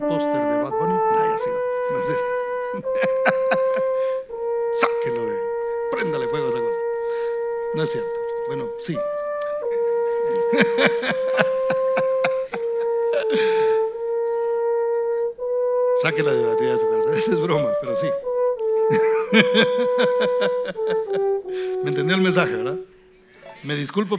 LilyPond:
\new Staff \with { instrumentName = "horn" } { \time 4/4 \tempo 4 = 84 d'4 a'4 b'2 | c''2 ais'2~ | ais'1~ | ais'8 d''4 ais'2 c''8~ |
c''4. ais'4 a'4 ais'8~ | ais'4. b'4 a'4.~ | a'8 d''8 cis''8 b'8 a'4 b'4~ | b'4 a'8 g'8 fis'2 | }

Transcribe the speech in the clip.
póster de Bad Bunny, ay, así va. Sáquelo de ahí. Préndale fuego a esa cosa. No es cierto. Bueno, sí. Saque la idolatría de su casa. Esa es broma, pero sí. ¿Me entendió el mensaje, verdad? Me disculpo,